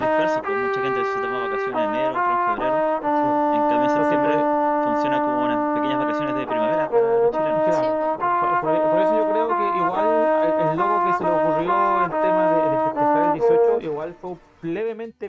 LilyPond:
\new Staff \with { instrumentName = "trombone" } { \time 4/4 \tempo 4 = 139 dis'4 g'2. | dis'4 f'4 dis'4 d'4~ | d'1~ | d'2. dis'4 |
ais4 dis'2 f'4 | dis'2 f'4 dis'4~ | dis'4 f'4 dis'4 f'4 | dis'2 d'4 ais4 | }